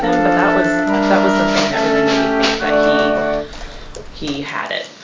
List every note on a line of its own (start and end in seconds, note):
0.00 0.85 F3
0.00 1.71 D4
0.00 0.86 A4
0.00 0.44 F5
0.46 2.60 E5
0.85 1.71 G3
0.85 1.71 A#4
1.71 2.58 A3
1.71 2.58 C#4
1.71 2.14 A4
2.14 2.57 G4
2.58 3.46 D3
2.58 3.43 A3
2.58 3.44 F#4
2.58 3.46 D5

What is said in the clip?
him but that was that was the thing that really made me think that he he had it.